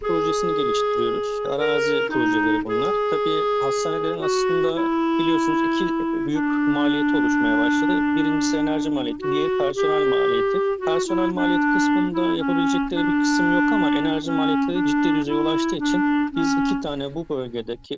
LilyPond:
\new Staff \with { instrumentName = "clarinet" } { \time 4/4 \tempo 4 = 114 gis'2. ais'4 | dis'4 gis'2. | fis'4 e'2. | d'1~ |
d'4. fis'4 g'4.~ | g'8 fis'8 e'8 d'4. e'8 cis'8~ | cis'8 d'2~ d'8 cis'4 | d'4 e'4 d'4 cis'4 | }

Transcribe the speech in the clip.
projesini geliştiriyoruz. Arazi projeleri bunlar. Tabii hastanelerin aslında biliyorsunuz iki büyük maliyeti oluşmaya başladı. Birincisi enerji maliyeti, diğeri personel maliyeti. Personel maliyeti kısmında yapabilecekleri bir kısım yok ama enerji maliyetleri ciddi düzeye ulaştığı için biz iki tane bu bölgedeki